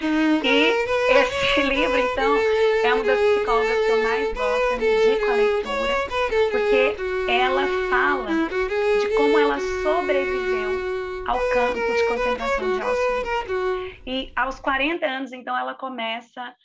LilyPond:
\new Staff \with { instrumentName = "violin" } { \time 4/4 \tempo 4 = 138 dis'4 ais'4 b'4 cis''4 | b'4 a'2 gis'4 | a'2 b'4 a'4 | gis'4 cis''4 b'8 a'8 gis'4 |
fis'2. e'8 fis'8 | gis'4 a'4 fis'2~ | fis'2 b'4 ais'4 | b'8 cis''8 fis'8 b'4 ais'8 fis'4 | }